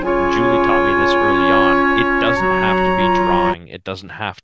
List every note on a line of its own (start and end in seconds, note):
0.00 1.18 C#3
0.00 2.36 F4
0.00 3.54 C#5
0.00 2.36 G#5
1.21 2.38 C#4
2.36 3.54 F#3
2.36 2.95 F#4
2.36 3.53 A#5
2.96 3.54 F4